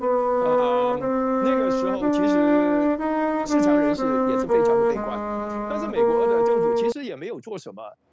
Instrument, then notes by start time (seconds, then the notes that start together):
bassoon
0.00 B3
0.99 C4
2.00 D4
2.98 D#4
3.48 D4
3.96 C4
4.48 A#3
4.94 G#3
5.95 A#3